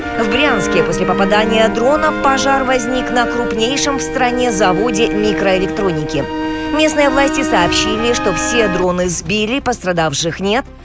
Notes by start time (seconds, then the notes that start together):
0.00 A#3 D4 A#4 F5
0.46 G#3
0.88 G3 D#4 D#5
1.35 F5
1.77 G#3 C5
2.66 A#3 D4 A#4
3.54 D#3 D#4 G5
6.20 D#4 A#5
7.05 F#4 D#5
7.95 C4 D#4 G#5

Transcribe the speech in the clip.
В Брянске после попадания дронов пожар возник на крупнейшем в стране заводе микроэлектроники. Местные власти сообщили, что все дроны сбили, пострадавших нет,